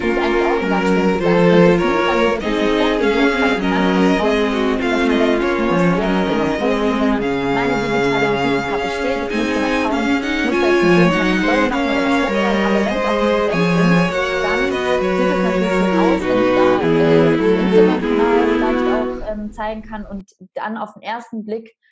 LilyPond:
<<
  \new Staff \with { instrumentName = "violin" } { \time 4/4 \tempo 4 = 100 ais'2 c''4 cis''4 | dis''4 f''4 dis''2 | f''8 dis''8 cis''4 dis''2 | f''2.~ f''8 gis''8~ |
gis''8 f''8 fis''8 gis''4 fis''4 f''8~ | f''8 dis''2 gis''4 fis''8~ | fis''8 dis''8 cis''2 b'4 | gis'4 a'4 gis'4 fis'4 | }
  \new Staff \with { instrumentName = "violin" } { \time 4/4 f'4 ais'4 a'4 ais'4 | gis'2 ais'4 gis'8 fis'8 | f'2 ais'4 gis'4~ | gis'1~ |
gis'4. cis''4. c''8 cis''8~ | cis''4. c''4 cis''4.~ | cis''8 b'4. ais'4 fis'4 | e'4. dis'8 e'2 | }
  \new Staff \with { instrumentName = "viola" } { \time 4/4 cis'2 f'2 | dis'4 cis'8 c'8 cis'4 c'4~ | c'4 cis'2 c'4 | cis'2.~ cis'8 dis'8~ |
dis'8 cis'8 dis'8 f'4 dis'4 cis'8~ | cis'8 ais'4 gis'2 fis'8~ | fis'2~ fis'8 e'8 dis'4 | b4 a4 b2 | }
  \new Staff \with { instrumentName = "cello" } { \time 4/4 ais4 fis4 f4 ais4 | c'4 cis'4 fis4 gis4 | a4 ais8 f8 fis8 dis8 gis4 | cis2~ cis8 cis'4 c'8~ |
c'8 cis'4. f8 fis8 gis8 ais8~ | ais8 g4 gis4 f4 ais8~ | ais8 b8 fis2 b,4 | e4 fis4 gis8 a8 b4 | }
>>